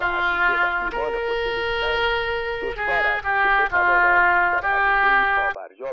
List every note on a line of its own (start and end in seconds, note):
0.00 0.91 F4
0.92 2.76 A#4
2.76 3.22 G#4
3.23 3.69 G4
3.70 4.62 F4
4.62 5.54 G4